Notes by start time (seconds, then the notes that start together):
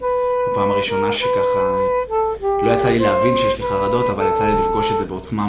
0.00 B4
0.86 A#4
1.19 B4
2.06 A4
2.37 G4
2.98 C5
3.58 B4
4.15 A4